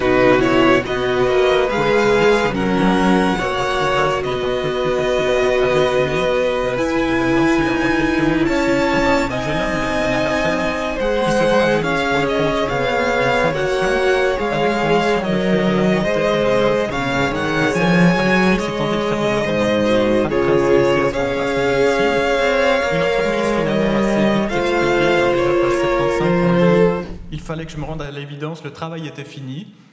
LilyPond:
<<
  \new Staff \with { instrumentName = "violin" } { \time 4/4 \tempo 4 = 71 b'8 cis''8 dis''4 f''4 fis''4~ | fis''4 dis''2. | gis''2 a''4 gis''4~ | gis''4 fis''4 f''8 dis''8 f''4 |
fis''4 f''4 dis''2 | f''8 fis''8 gis''4 dis''2 | cis''4 f''2. | dis''4 f''4 cis''4 c''4 | }
  \new Staff \with { instrumentName = "violin" } { \time 4/4 fis'4 b'2 ais'4 | cis''4 b'2.~ | b'2 cis''4 dis''4~ | dis''4 c''4 cis''2~ |
cis''2. c''4 | cis''2. c''4 | gis'4 cis''2.~ | cis''4 c''4. ais'4 a'8 | }
  \new Staff \with { instrumentName = "viola" } { \time 4/4 dis'8 e'8 fis'4 gis'4 cis'4 | fis'1 | e'2. dis'4~ | dis'4 gis'2. |
fis'4 gis'4 ais'4 gis'4~ | gis'2.~ gis'8 fis'8 | f'4 gis'2 ais'4~ | ais'4 f'2. | }
  \new Staff \with { instrumentName = "cello" } { \time 4/4 b,4 b8 ais8 gis4 fis4 | ais4 b2. | e'4 dis'4 cis'4 c'4~ | c'4 gis4 cis'4 b4 |
ais4 gis4 fis4 gis4 | cis8 dis8 f8 fis8 gis4 gis,4 | cis4 cis'4. c'8 ais8 gis8 | g4 a4 ais4 f4 | }
>>